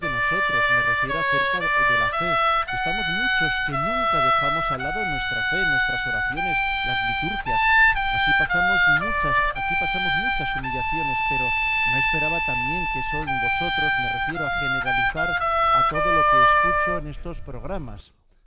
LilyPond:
\new Staff \with { instrumentName = "oboe" } { \time 4/4 \tempo 4 = 113 d''2 cis''4 d''4 | e''4 fis''2 e''4~ | e''4 fis''2. | g''2 a''4 g''4 |
f''4 d''4 g''2 | a''1~ | a''4 g''2 f''4 | g''8 f''8 e''4 d''2 | }